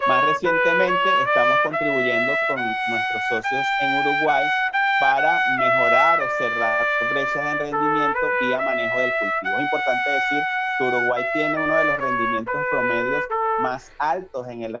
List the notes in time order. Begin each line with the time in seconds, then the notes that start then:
0.00 C#5
0.44 B4
0.87 C#5
1.25 D5
1.72 E5
2.56 F#5
3.43 G5
4.27 F#5
4.73 G5
5.16 F#5
5.58 E5
6.19 D5
7.72 A4
8.14 B4
8.58 E5
9.44 F#5
11.15 E5
11.56 D5
11.99 C#5
12.47 B4
13.30 A4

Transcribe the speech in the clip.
Más recientemente estamos contribuyendo con nuestros socios en Uruguay para mejorar o cerrar brechas de rendimiento vía manejo del cultivo. Es importante decir que Uruguay tiene uno de los rendimientos promedios más altos en el